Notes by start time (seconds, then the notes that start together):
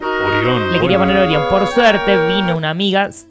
0.00 D#4 F#4 A#4 D#5
0.43 C5
0.84 C#4 G#4 C#5 F5
1.29 B3
1.69 A#3 A#4 G5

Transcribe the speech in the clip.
Orión. Le quería poner. Orión. Por suerte vino una amiga